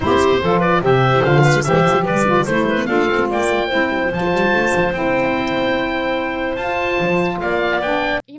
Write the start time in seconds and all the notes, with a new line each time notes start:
0.00 C4 E4 G4 C5
0.42 F3 F4 A4
0.59 B4 D5
0.81 C3 G4 C5 E5
1.23 D3 F4 F5
1.42 B4
1.63 E3 G4 C5 E5
1.84 F3
2.03 G3 B4 D5
2.25 F4
2.45 A3 E4 C5
2.68 B4
2.85 D4 F4 A4 F5
3.10 C4
3.30 A#3 D5 G5
3.67 C4 E4 C5
4.12 F3 F4 A5
4.32 G3
4.52 A3
4.74 F3
4.92 C4 E4 G5
6.56 F4 A5
7.00 F3
7.40 A#3 D5 F5
7.80 B3 D4 G5